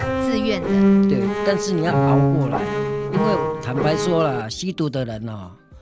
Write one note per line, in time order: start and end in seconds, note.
0.00 0.63 C4
0.65 1.25 G3
1.25 1.89 G#3
1.90 2.53 C#3
2.56 3.15 G#3
3.15 3.78 D#3
3.80 4.41 G#3